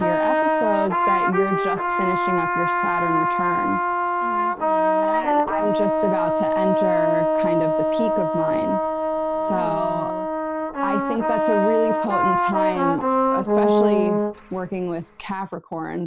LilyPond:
\new Staff \with { instrumentName = "trombone" } { \time 4/4 \tempo 4 = 134 dis'2 f'4 g'4 | f'1~ | f'2~ f'16 dis'4. d'16~ | d'16 dis'2.~ dis'8.~ |
dis'1~ | dis'1 | cis'4 dis'2 f'4 | dis'8 cis'8 c'4 gis2 | }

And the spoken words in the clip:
your episodes that you're just finishing up your Saturn return. Mm-hmm. And I'm just about to enter kind of the peak of mine. Ooh. So I think that's a really potent time, especially working with Capricorn,